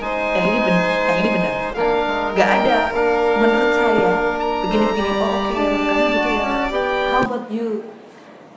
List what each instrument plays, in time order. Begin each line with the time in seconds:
0.00 bassoon G#3, trombone D#4, violin C5, oboe G#5
1.73 bassoon A#3, trombone D4, violin A#4, oboe F5
2.07 bassoon G#3
2.33 bassoon G3, trombone D#4, oboe G5
2.65 bassoon D#3
2.93 bassoon A#3, trombone D4, oboe F5
4.39 oboe A#5
4.66 bassoon A3, violin C5
4.94 bassoon G3, trombone G4, violin D5
5.54 bassoon D4, oboe A5
6.14 trombone F#4
6.41 bassoon C#4
6.70 bassoon B3, trombone G4, oboe G5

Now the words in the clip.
Yang ini ben yang ini benar. Nggak ada. Menurut saya begini-begini oh oke menurut kamu gitu ya. How about you?